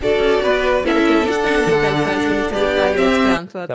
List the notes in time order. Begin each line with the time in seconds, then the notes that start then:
0.01 D4 F#4 A4 D5
0.18 C#4
0.42 B3 B4
0.85 C#4 E4 A4 E5
1.24 D4 F#5
1.68 D3
2.08 D4
2.52 B3 G4 D5
2.95 C4 E5